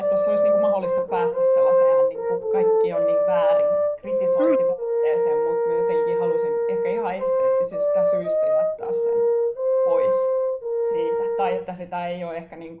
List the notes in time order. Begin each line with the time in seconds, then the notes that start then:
0.00 D5
0.80 C5
1.08 A#4
1.33 C5
2.14 A#4
2.41 A4
2.91 D5
4.03 C5
4.78 A#4
7.17 C5
7.71 D5
8.23 D#5
8.78 A#4
9.55 C5
10.61 A#4